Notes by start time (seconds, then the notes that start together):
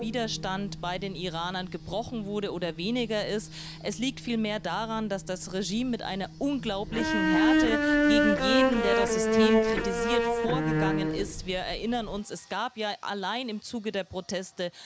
0.00 D#3
6.98 D#4
7.68 D4
8.38 C4
8.73 A#3
9.07 A3
9.79 A#3
10.48 D#3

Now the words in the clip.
Widerstand bei den Iranern gebrochen wurde oder weniger ist. Es liegt vielmehr daran, dass das Regime mit einer unglaublichen Härte gegen jeden, der das System kritisiert, vorgegangen ist. Wir erinnern uns, es gab ja allein im Zuge der Proteste